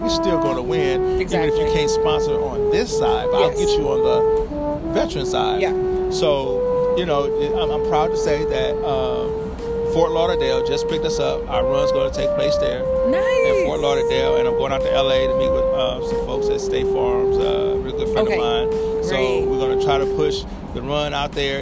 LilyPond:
\new Staff \with { instrumentName = "horn" } { \time 4/4 \tempo 4 = 94 e'4 fis'4 a'2 | gis'8 a'8 b'8 gis'8 a'4 d'8 e'8 | fis'2 b'4 a'4~ | a'2. ais'4~ |
ais'2 c''4 d''4 | c''4. ais'4. c''4~ | c''4 ais'8 gis'8 g'2 | a'2 g'2 | }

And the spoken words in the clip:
We're still going to win, exactly. even if you can't sponsor on this side. But Yes. I'll get you on the veteran side. Yeah. So you know, I'm, I'm proud to say that um, Fort Lauderdale just picked us up. Our run's going to take place there Nice. in Fort Lauderdale, and I'm going out to LA to meet with uh, some folks at State Farms, uh, a real good friend Okay. of mine. So we're going to try to push the run out there.